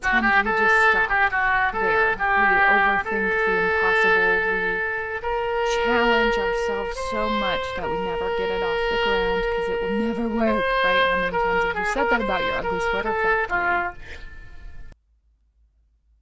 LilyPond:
\new Staff \with { instrumentName = "oboe" } { \time 4/4 \tempo 4 = 138 fis'8 g'8 a'4. g'8 fis'4 | a'4 g'2 a'4~ | a'1 | ais'1 |
c''2 ais'2~ | ais'1 | c''2 ais'4 gis'8 ais'8 | c''4 ais'4 a'4 f'4 | }